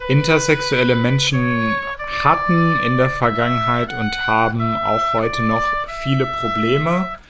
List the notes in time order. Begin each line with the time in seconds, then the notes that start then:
0.00 B4
1.32 C#5
1.98 D5
3.23 E5
3.87 F#5
4.58 E5
5.21 D5
5.87 E5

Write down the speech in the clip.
Intersexuelle Menschen hatten in der Vergangenheit und haben auch heute noch viele Probleme.